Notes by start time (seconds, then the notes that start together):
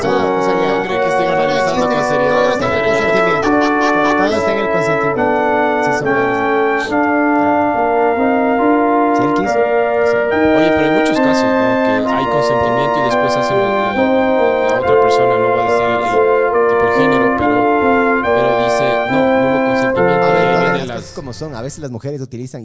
0.00 F#3 C#4 A#4 F#5
0.87 A#3 F#4 C#5
1.74 B3 B4 D5
2.56 C#4 E4 A4 E5
3.43 D4 F#4 D5
4.29 C#4 E4 E5
5.15 B3 D4 F#5
6.02 A3 C#4 G5
6.87 D4 F5
7.74 A#3 A#4
8.16 C4 D#4
8.57 D4 F4
9.44 A#3 A#4 D5
10.30 D#4 D#5 G5
11.14 C4 C5 A5
12.04 F4 A#5
12.24 A#3 D5
13.09 B3 G5
13.50 G3
13.94 C4 D#4 C5
14.37 A#3
14.81 A3 F4 F5
15.64 A#3 D5
16.10 A3 C5
16.49 A#3 A#4 D5
16.94 C4
17.37 D4 A4 F5
17.80 C4
18.23 A#3 D5 G5
19.08 C4 E4 C5
19.95 F3 A4 F5